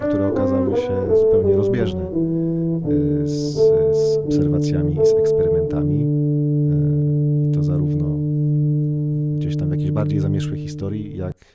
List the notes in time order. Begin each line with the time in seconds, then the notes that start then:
0.00 D4
0.35 C4
0.71 B3
1.08 A3
1.42 G3
1.78 F#3
2.12 E3
2.84 D3
3.56 A3
4.24 D3
4.96 A3
5.66 D3